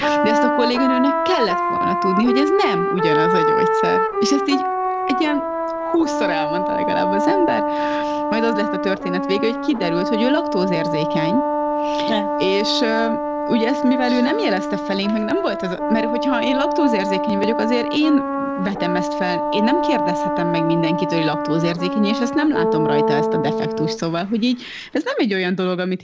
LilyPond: \new Staff \with { instrumentName = "trombone" } { \time 4/4 \tempo 4 = 80 d'4 e'4 f'4 g'4 | a'4. g'8 fis'4 e'4 | d'1 | cis'4 d'2.~ |
d'1 | e'4 d'2. | cis'4 d'2.~ | d'4 cis'4 a2 | }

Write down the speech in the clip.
De ezt a kolléganőnek kellett volna tudni, hogy ez nem ugyanaz a gyógyszer. És ezt így egy ilyen húszszor elmondta legalább az ember, majd az lett a történet vége, hogy kiderült, hogy ő laktózérzékeny, ne. és ugye ezt, mivel ő nem jelezte felénk, meg nem volt az, mert hogyha én laktózérzékeny vagyok, azért én vetem ezt fel, én nem kérdezhetem meg mindenkit, hogy laktózérzékeny, és ezt nem látom rajta ezt a defektus, szóval, hogy így, ez nem egy olyan dolog, amit